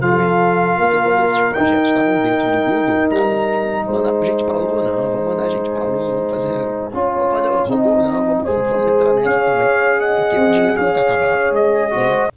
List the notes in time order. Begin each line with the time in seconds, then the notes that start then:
0.00 F3 F4 A4 F5
0.77 A#3 A#4
1.53 D#4 G5
3.09 G3 A#5
3.85 G#3 C5 G#5
6.92 C#4 F4 C#5
7.67 C4 D#4 D#5
8.44 G#3 G#4 C5
9.22 C#4 C#5 F5
9.99 D#5 F#5
10.36 C4
10.76 C#4 C#5 F5
11.51 G#3 D#5
11.90 F#4 C5